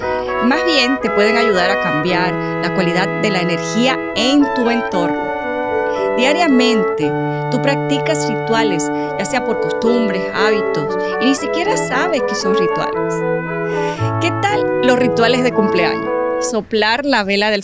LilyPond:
<<
  \new Staff \with { instrumentName = "trumpet" } { \time 4/4 \tempo 4 = 116 b'8 cis''8 dis''4 e''4 dis''4 | e''1~ | e''8 a''8 g''8 fis''2 e''8~ | e''4. fis''2~ fis''8~ |
fis''2. e''4~ | e''4 d''4 e''4. d''8 | cis''4 b'2 a'4 | b'4 gis'4 cis''2 | }
  \new Staff \with { instrumentName = "horn" } { \time 4/4 fis'4 b'2.~ | b'1~ | b'8 a'2 b'4.~ | b'8 a'2.~ a'8~ |
a'2 b'2 | a'2 b'8 gis'8 a'8 b'8 | a'2 gis'4 e'4 | fis'4 e'2. | }
  \new Staff \with { instrumentName = "trombone" } { \time 4/4 dis'8 e'8 fis'4 gis'4 fis'4 | gis'1 | fis'8 e'4 d'2~ d'8~ | d'8 cis'4 d'2~ d'8~ |
d'1 | cis'4 d'8 fis'8 e'8 d'8 cis'8 b8 | cis'8 d'8 e'8 b8 e'8 d'8 cis'4 | b2 a4 b4 | }
  \new Staff \with { instrumentName = "tuba" } { \time 4/4 b2 gis4 b4 | e2.~ e8 e'8 | d'8 cis'4 d'8 cis'8 b8 a8 g8~ | g8 a4 d2~ d8~ |
d8 d'4 cis'8 b8 a8 g4 | a8 g8 fis4 gis8 e8 fis8 gis8 | a4 e2 a,4 | dis4 e4 a2 | }
>>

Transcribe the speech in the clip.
Más bien te pueden ayudar a cambiar la cualidad de la energía en tu entorno. Diariamente tú practicas rituales, ya sea por costumbres, hábitos, y ni siquiera sabes que son rituales. ¿Qué tal los rituales de cumpleaños? Soplar la vela del